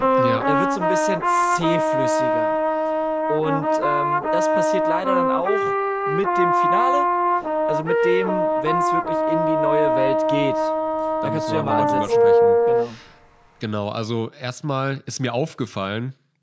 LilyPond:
\new Staff \with { instrumentName = "trombone" } { \time 4/4 \tempo 4 = 149 c'4 cis'4 dis'4 f'4 | dis'1~ | dis'8 cis'8 dis'8 f'4 dis'4.~ | dis'8 c'4 g'2 f'8~ |
f'2~ f'8 dis'4 ais'8~ | ais'8 dis'4 f'4 dis'4.~ | dis'1~ | dis'4 d'4 ais2 | }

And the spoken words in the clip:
Ja. Er wird so ein bisschen zähflüssiger. Und ähm, das passiert leider dann auch mit dem Finale. Also mit dem, wenn es wirklich in die neue Welt geht. da kannst müssen du ja wir mal mal drüber sprechen. Genau. Genau, also erstmal ist mir aufgefallen,